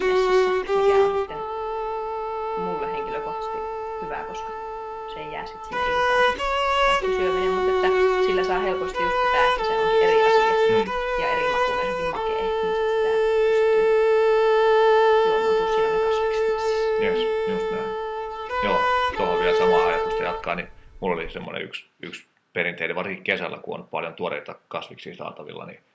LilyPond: \new Staff \with { instrumentName = "violin" } { \time 4/4 \tempo 4 = 94 fis'4 g'4 a'2~ | a'1~ | a'4 b'4 cis''4 fis'4~ | fis'2 b'4 a'4~ |
a'4 b'2 a'4~ | a'1~ | a'1~ | a'4 b'4 a'2 | }